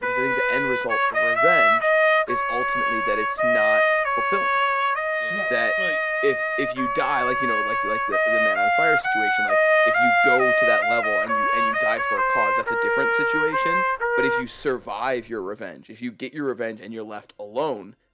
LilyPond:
\new Staff \with { instrumentName = "trumpet" } { \time 4/4 \tempo 4 = 133 b'2 cis''8 dis''8 e''4 | dis''4 cis''2~ cis''8 dis''8~ | dis''4 cis''2 dis''4~ | dis''2. cis''4~ |
cis''2 dis''4 f''4 | fis''4 dis''4 f''4 dis''4 | f''8 dis''8 cis''4 dis''8 cis''8 c''4 | ais'2 c''4 ais'4 | }